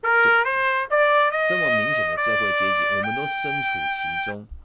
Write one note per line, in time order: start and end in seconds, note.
0.03 0.44 A#4
0.44 0.88 C5
0.90 1.31 D5
1.31 2.16 D#5
2.16 3.03 D5
3.03 4.33 G5